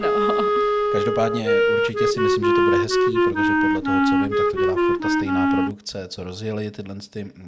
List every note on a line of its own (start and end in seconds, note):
0.00 1.42 G#4
1.44 1.91 A#4
1.93 2.14 G#4
2.14 2.38 F#4
2.39 2.86 F4
2.87 3.10 F#4
3.12 3.32 F4
3.32 3.79 D#4
3.81 4.28 C#4
4.28 4.52 G#4
4.53 4.73 F#4
4.73 4.97 F4
4.99 5.23 D#4
5.23 5.71 C#4